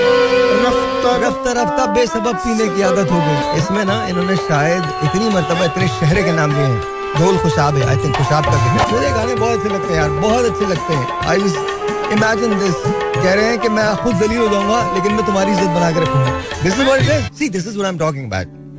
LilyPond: \new Staff \with { instrumentName = "trombone" } { \time 4/4 \tempo 4 = 117 c'2. d'4 | e'8 fis'8 g'4 d'4 e'8 fis'8 | g'4 fis'2. | g'2 a'4 g'4 |
f'2 g'2~ | g'4 f'4 g'4 gis'4 | g'4 gis'4 g'8 f'8 e'4 | f'2 d'4 c'4 | }